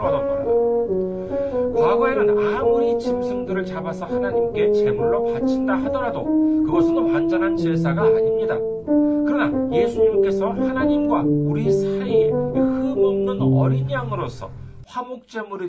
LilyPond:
\new Staff \with { instrumentName = "tuba" } { \time 4/4 \tempo 4 = 139 cis'4 ais4 fis4 cis'8 b8 | ais4 gis4 ais4 b4 | fis4. b8 ais8 gis4 ais8~ | ais8 c'4 cis'4 dis'4 e'8~ |
e'4. e4 a4.~ | a8 d'4. c'8 ais8 a8 g8~ | g8 c'8 d'4 d4 g4 | a8 b8 c'4 g4 c4 | }